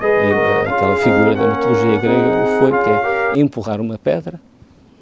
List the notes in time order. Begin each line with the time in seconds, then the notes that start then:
0.00 G#3 G#4 B4 D#5
0.30 F#4 A#4
0.65 C#4 F4 G#4 F5
1.01 C4 D#4
1.35 A#3 C#4 A#4 F#5
2.03 C4 D#4 G#4
2.70 C#4 F4 F5
3.03 G4 A#4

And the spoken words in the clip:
a, aquela figura da mitologia grega o foi, que é empurrar uma pedra